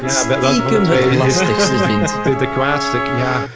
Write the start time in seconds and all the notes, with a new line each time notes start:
0.00 C#4 E4 G#4 E5
0.57 F#4 A#4
1.15 G#3 G#4 C5 D#5
2.31 C#4 C#5 E5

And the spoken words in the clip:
ja, stiekem het lastigste vindt? De, de, kwaadste, ja,